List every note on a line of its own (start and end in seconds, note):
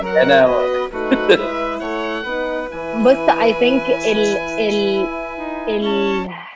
0.00 0.43 F#3
0.00 0.46 A#4
0.00 0.45 A#4
0.00 0.44 F#5
0.43 0.87 B3
0.43 0.90 F#4
0.43 0.91 B4
0.43 0.88 D#5
0.91 1.37 A3
0.91 1.35 D#4
0.91 1.36 F#4
0.91 1.33 B4
1.33 1.80 G#3
1.33 2.24 E4
1.33 1.79 B4
1.33 1.78 E5
1.79 2.24 A3
1.79 2.23 C#5
1.79 2.69 F#5
2.23 2.68 B3
2.23 2.69 D#4
2.23 5.81 B4
2.69 4.94 E3
2.69 6.27 E4
2.69 5.84 G#5
4.94 5.37 E4
5.37 5.80 D#4
5.80 6.25 C#4
5.80 6.26 C#5
5.80 6.27 A5